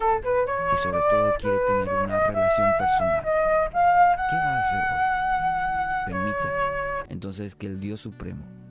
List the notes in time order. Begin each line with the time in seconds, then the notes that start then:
0.00 A4
0.23 B4
0.46 C#5
0.92 D5
1.43 B4
1.85 C#5
2.09 D#5
2.33 E5
2.79 F#5
2.99 E5
3.23 D#5
3.73 F5
4.16 F#5
6.11 C#5